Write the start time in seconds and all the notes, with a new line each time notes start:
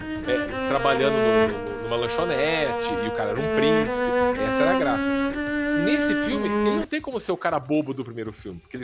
0.00 D#4
0.24 D4
0.51 C4
0.76 A#3
1.00 A3
1.50 A#3
3.37 A3
3.85 B3
4.35 C4
4.83 C#4
5.34 D4
6.31 G#3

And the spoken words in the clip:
É, trabalhando no, no, numa lanchonete, e o cara era um príncipe. Essa era a graça. Nesse filme, ele não tem como ser o cara bobo do primeiro filme, porque ele